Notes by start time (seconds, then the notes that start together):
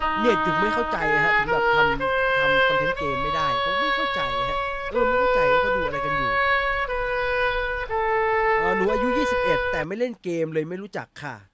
0.00 D#4
0.99 G#4
1.46 A#4
1.99 C5
2.95 C#5
4.94 B4
5.91 C#5
6.88 B4
7.89 A4
8.87 B4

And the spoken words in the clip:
เนี่ยถึงไม่เข้าใจฮะ ถึงแบบทำทำคอนเทนต์เกมไม่ได้ เพราะไม่เข้าใจฮะเออ ไม่เข้าใจว่าเขาดูอะไรกันอยู่เออหนูอายุ 21 แต่ไม่เล่นเกมเลยไม่รู้จักค่ะ